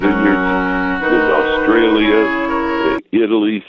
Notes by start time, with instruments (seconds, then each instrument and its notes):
0.00 bassoon F#3, clarinet C#4, oboe F#4, flute A#4
0.99 bassoon D#3, clarinet D#4, flute B4
1.99 bassoon C#3, clarinet E4, oboe G#4, flute C#5
2.48 oboe A#4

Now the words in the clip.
vineyards in Australia, Italy,